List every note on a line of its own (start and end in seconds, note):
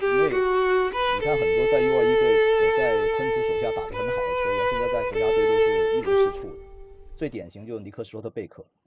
0.00 0.30 G4
0.31 0.91 F#4
0.92 1.20 B4
1.20 3.90 A4
3.92 5.12 B4
5.13 6.03 A4
6.05 6.35 G4